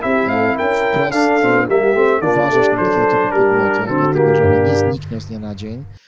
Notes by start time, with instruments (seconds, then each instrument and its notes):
0.00 tuba C4, trombone E4, horn G4, trumpet E5
0.28 horn A4, trumpet F5
0.55 tuba C#4, horn A#4, trumpet G5
1.11 tuba D4, trombone D4, horn A4, trumpet F5
1.41 trombone C4
1.66 tuba G3, trombone A#3, horn G4, trumpet E5
1.94 tuba A3, trombone C4
2.21 tuba A#3, trombone D4, horn F4, trumpet D5
2.49 tuba A3, horn G4
2.77 tuba F#3, horn A4, trumpet C5
3.30 tuba G3, horn G4, trumpet A#4
3.86 tuba D3, trombone C4, horn F#4, trumpet A4
4.14 trombone A#3, trumpet G4
4.41 tuba G2, horn D4